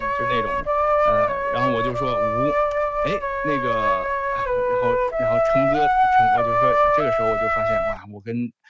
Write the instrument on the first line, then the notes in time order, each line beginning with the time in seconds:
flute
0.00 C#5
0.65 D5
1.27 C#5
1.93 D5
3.20 C#5
4.46 B4
5.11 E5
5.74 F#5
6.37 D5
6.99 E5